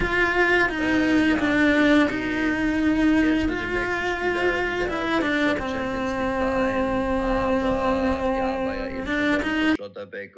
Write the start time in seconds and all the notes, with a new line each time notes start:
0.00 F4
0.68 D#4
1.39 D4
2.09 D#4
3.49 F4
4.88 E4
5.21 D4
5.59 C4
9.06 D4
9.42 D#4